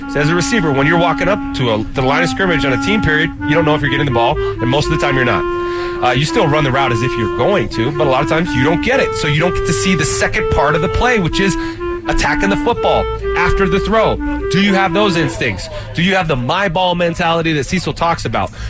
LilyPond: \new Staff \with { instrumentName = "clarinet" } { \time 4/4 \tempo 4 = 125 cis'1 | c'4 cis'2 d'4 | e'8 f'8 g'8 e'8 f'2~ | f'4 e'4 f'2 |
e'8 f'8 e'8 d'4 a'4 g'8~ | g'4. a'2 e'8~ | e'8 f'8 e'8 d'4 a'4 g'8~ | g'4 a'8 d'8 g'8 f'8 e'4 | }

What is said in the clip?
So as a receiver, when you're walking up to, a, to the line of scrimmage on a team period, you don't know if you're getting the ball, and most of the time you're not. Uh, you still run the route as if you're going to, but a lot of times you don't get it. So you don't get to see the second part of the play, which is attacking the football after the throw. Do you have those instincts? Do you have the my ball mentality that Cecil talks about?